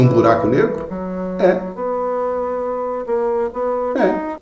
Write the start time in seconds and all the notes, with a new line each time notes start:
0.00 E3
0.89 F#3
1.75 B3
3.06 A#3
3.53 B3
3.95 D#4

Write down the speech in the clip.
um buraco negro? É. É.